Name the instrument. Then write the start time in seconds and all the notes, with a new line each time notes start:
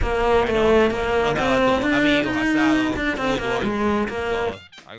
cello
0.02 A#3
0.47 A3
0.90 A#3
1.38 C4
1.82 D4
2.24 D#4
2.95 D4
3.17 C4
3.38 A#3
3.63 G#3
4.08 A#3